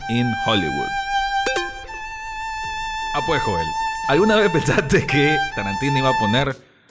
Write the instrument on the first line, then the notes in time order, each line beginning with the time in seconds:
violin
0.00 G5
1.87 A5
5.07 G5
5.51 A5